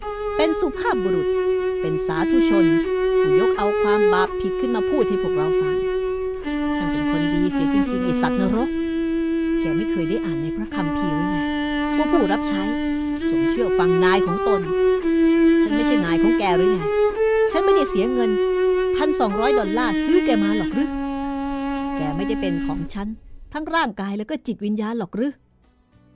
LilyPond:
\new Staff \with { instrumentName = "viola" } { \time 4/4 \tempo 4 = 84 gis'4 fis'2 e'4 | fis'4 gis'4 fis'2~ | fis'4 d'4. cis'8 b4 | e'2. d'4~ |
d'2~ d'8 e'8 fis'4 | g'8 fis'8 e'4 d'8 e'8 fis'8 gis'8 | a'8 g'8 fis'2 gis'8 dis'8~ | dis'4 cis'2. | }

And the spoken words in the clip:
เป็นสุภาพบุรุษเป็นสาธุชนผู้ยกเอาความบาปผิดขึ้นมาพูดให้พวกเราฟังช่างเป็นคนดีเสียจริง ๆ ไอสัตว์นรกแกไม่เคยได้อ่านในพระคัมภีร์หรือไงว่าผู้รับใช้จงเชื่อฟังนายของตนฉันไม่ใช่นายของแกหรือไงฉันไม่ได้เสียเงินพันสองร้อยดอลลาร์ซื้อแกมาหรอกหรือแกไม่ได้เป็นของฉันทั้งร่างกายแล้วก็จิตวิญญาณหรอกหรือ